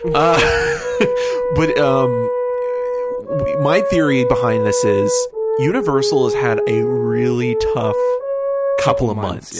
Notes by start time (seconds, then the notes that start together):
0.00 A#4
0.80 B4
3.25 C#5
4.05 B4
5.32 A4
5.72 G#4
7.39 A4
7.79 B4
8.20 C#5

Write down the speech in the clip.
uh, but um, my theory behind this is Universal has had a really tough couple, of months.